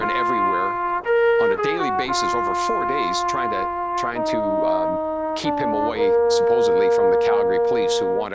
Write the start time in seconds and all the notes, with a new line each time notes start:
0.00 F4
1.04 A#4
1.57 G#4
1.78 F#4
2.07 F4
4.14 D#4
5.42 D4
5.95 A#3